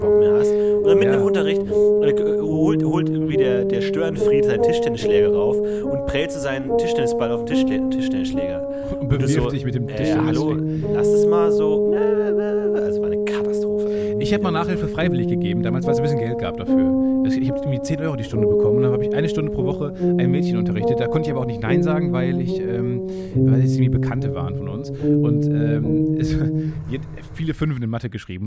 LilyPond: \new Staff \with { instrumentName = "tuba" } { \time 4/4 \tempo 4 = 72 gis4 g4 gis4 dis4 | g4 gis8 ais8 gis4 cis'4 | ais4 c'4 cis'4 cis4 | dis4 gis2.~ |
gis2 f4 ais4 | c'4 cis'4 gis4. fis8 | f4 ais4 f4 fis4 | c4 cis4 d4 dis4 | }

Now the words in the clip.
Bock mehr hast. Und dann mitten Ja. im Unterricht äh, holt, holt irgendwie der, der Störenfried seinen Tischtennisschläger rauf und prellt so seinen Tischtennisball auf den Tischschlä Tischtennisschläger. Und bewirft dich mit dem äh, Tischtennisschläger. Hallo, lass es mal so. Also war eine Katastrophe. Also Ich habe mal Nachhilfe freiwillig gegeben, damals, weil es ein bisschen Geld gab dafür. Ich habe irgendwie 10 Euro die Stunde bekommen und dann habe ich eine Stunde pro Woche ein Mädchen unterrichtet. Da konnte ich aber auch nicht Nein sagen, weil ich, ähm, weil es irgendwie Bekannte waren von uns. Und ähm, es, die hat viele Fünfen in Mathe geschrieben.